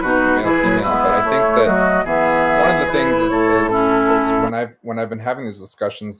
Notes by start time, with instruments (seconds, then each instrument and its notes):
0.00 bassoon B2, clarinet D#4, oboe F#4, flute B4
0.41 bassoon E3, clarinet E4, oboe G#4
0.63 bassoon F#3
0.82 bassoon G#3, clarinet B3, oboe E4
1.23 bassoon A3, clarinet A3, flute C#5
1.65 bassoon F#3, oboe F#4, flute D#5
2.04 bassoon E3, clarinet B3, oboe G#4, flute E5
2.87 clarinet E4, flute B4
3.28 bassoon A2, oboe A4, flute C#5
3.68 clarinet C#4, oboe E4, flute A4